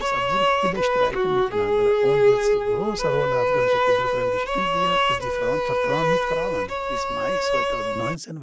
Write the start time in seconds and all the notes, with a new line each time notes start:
0.00 C#5
0.75 B4
1.14 F#4
1.51 G#4
2.98 B4
4.46 C#5
5.20 B4
6.68 C#5